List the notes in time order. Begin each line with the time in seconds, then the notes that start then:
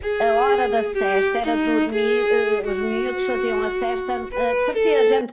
0.02 G#4
0.94 G4
1.44 D#4
1.92 G#4
2.64 F#4
4.31 B4
4.74 A4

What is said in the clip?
a hora da cesta era dormir, uh, os miúdos faziam a cesta, uh, parecia gente